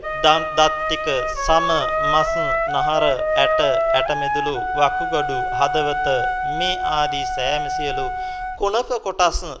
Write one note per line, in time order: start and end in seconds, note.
0.02 1.35 D#5
1.35 1.80 C#5
1.80 2.24 D#5
2.24 2.68 E5
2.68 2.90 F#5
2.92 3.15 E5
3.16 3.61 D#5
3.61 4.05 E5
4.05 4.50 G#5
4.53 8.59 F#5